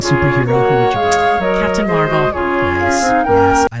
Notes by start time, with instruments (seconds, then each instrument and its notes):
0.00 bassoon C#3, clarinet F4, oboe G#4, flute C#5
0.46 bassoon A#3, clarinet F#4, oboe C#5, flute F#5
0.93 bassoon G#3, clarinet G#4, flute F5
1.38 bassoon F#3, clarinet A#4, flute D#5
1.87 bassoon G#3, clarinet G#4, oboe C5
2.07 clarinet F#4
2.32 bassoon C#3, clarinet F4, oboe G#4, flute C#5
2.79 bassoon C#4, flute F5
3.00 bassoon C4, clarinet D#4
3.23 bassoon A#3, clarinet C#4, oboe A#4, flute G5